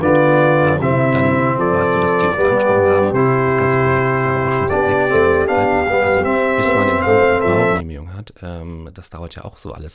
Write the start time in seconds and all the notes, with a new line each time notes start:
0.00 D3 B3 F4 D5
0.81 C3 C4 E4 E5
1.57 F3 A4 D5
2.36 G3 B3 G4
3.12 C3 E4 C5
4.69 B3 D4 D5
5.08 A3 C4
5.46 B3 D4 F5
5.87 G3 B3
6.24 C4 E5
6.64 B3
7.01 A3 C5 F5
7.39 F3 A4 E5